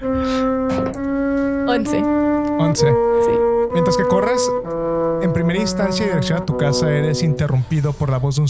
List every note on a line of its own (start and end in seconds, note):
0.00 0.92 C4
0.92 1.83 C#4
1.83 2.76 D4
2.76 3.68 A#3
3.68 4.60 B3
4.63 5.53 E3
5.53 6.46 F#3
6.46 7.38 B2